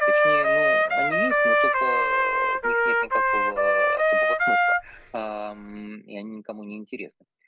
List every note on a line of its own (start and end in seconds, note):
0.00 0.44 D5
0.44 0.88 D#5
0.90 1.11 F5
1.11 1.30 D#5
1.30 1.74 D5
1.74 2.62 C5
2.63 3.07 A#4
3.10 3.55 C5
3.56 3.97 D5
3.97 4.39 D#5
4.39 4.83 F5